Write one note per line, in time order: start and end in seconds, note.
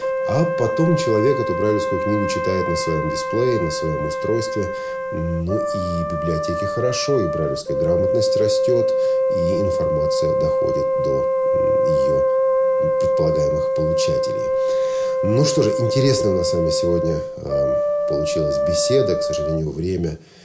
0.00 5.44 C5
5.47 7.65 D5
7.66 17.47 C5
17.47 19.64 D5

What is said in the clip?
А потом человек эту брайлевскую книгу читает на своем дисплее, на своем устройстве. Ну и библиотеки хорошо, и брайлевская грамотность растет, и информация доходит до ее предполагаемых получателей. Ну что же, интересная у нас с вами сегодня э, получилась беседа. К сожалению, время